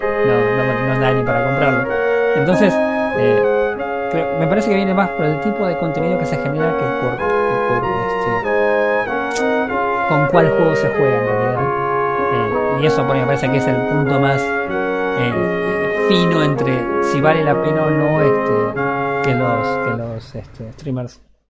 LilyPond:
<<
  \new Staff \with { instrumentName = "trumpet" } { \time 4/4 \tempo 4 = 96 dis''2 f''4 fis''4 | gis''4. fis''8 f''2~ | f''2~ f''8 fis''4 gis''8~ | gis''8 ais''4 gis''4 fis''4 f''8~ |
f''8 dis''2 cis''4.~ | cis''8 fis''2 f''4 fis''8~ | fis''8 dis''2 cis''4. | dis''2 f''2 | }
  \new Staff \with { instrumentName = "horn" } { \time 4/4 c''2 cis''2 | dis''4 c''4 cis''2~ | cis''2.~ cis''8 b'8~ | b'8 ais'4 c''4 ais'4 gis'8 |
cis''4. c''4 gis'4.~ | gis'8 ais'4 gis'2 ais'8~ | ais'8 gis'4. fis'8 f'4 ais'8~ | ais'4 gis'2. | }
  \new Staff \with { instrumentName = "trombone" } { \time 4/4 gis'2. ais'4 | dis'4 gis'2.~ | gis'2~ gis'8 cis'4 f'8~ | f'4. dis'4 cis'8 dis'8 f'8~ |
f'8 ais'4 gis'8 fis'8 f'4. | dis'8 cis'4 dis'4 cis'4.~ | cis'4. c'4 cis'4.~ | cis'4 c'4 cis'4 c'4 | }
  \new Staff \with { instrumentName = "tuba" } { \time 4/4 gis2 cis'8 c'8 ais4 | c'4 gis4 cis'2~ | cis'4. b4 ais4 gis8~ | gis8 fis4 gis4 ais8 c'8 cis'8~ |
cis'8 g4 gis4 cis4 cis'8 | b8 ais4 c'4 cis'4 fis8~ | fis8 f8 fis8 gis4 ais8 gis8 fis8 | f8 dis8 gis4 cis2 | }
>>